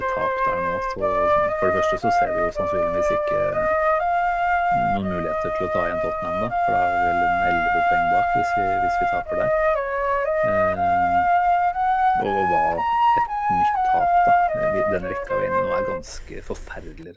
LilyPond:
\new Staff \with { instrumentName = "flute" } { \time 4/4 \tempo 4 = 120 c''2 d''4 dis''4 | f''8 dis''8 d''2 dis''4 | f''2 dis''2~ | dis''4 f''2.~ |
f''2~ f''8 dis''4 cis''8~ | cis''8 dis''4 f''2 fis''8~ | fis''8 gis''4 ais''4 gis''4 fis''8 | f''4 dis''4 cis''8 c''4. | }